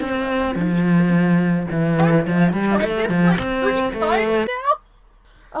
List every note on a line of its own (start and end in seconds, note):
0.00 0.55 C4
0.55 1.66 F3
1.70 2.26 E3
2.27 2.52 F3
2.52 2.80 G3
2.82 3.09 A3
3.09 3.36 F3
3.37 3.92 C4
3.93 4.47 A3